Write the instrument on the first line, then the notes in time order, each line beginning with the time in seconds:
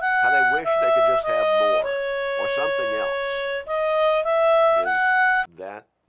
clarinet
0.00 F#5
0.64 E5
1.23 D#5
1.83 C#5
3.66 D#5
4.24 E5
4.84 F#5